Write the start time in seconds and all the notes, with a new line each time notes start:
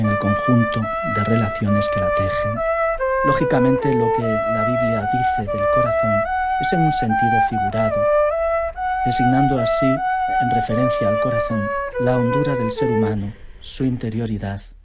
0.03 D5
0.81 E5
1.65 D5
2.56 E5
2.99 C5
3.38 B4
3.81 A4
4.21 E5
5.00 F#5
5.47 D5
5.85 E5
6.24 F#5
7.08 G5
7.50 F#5
7.71 E5
7.90 D5
8.30 E5
8.74 F#5
9.56 E5
9.96 F#5
10.68 D5
11.49 C#5
11.92 B4
12.75 A4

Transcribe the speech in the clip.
en el conjunto de relaciones que la tejen. Lógicamente lo que la Biblia dice del corazón es en un sentido figurado, designando así, en referencia al corazón, la hondura del ser humano, su interioridad,